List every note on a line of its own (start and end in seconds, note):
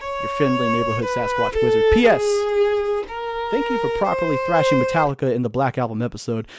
0.00 1.02 C#5
1.02 1.53 B4
1.53 2.02 A4
2.02 3.04 G#4
3.07 4.04 A#4
4.04 5.06 C5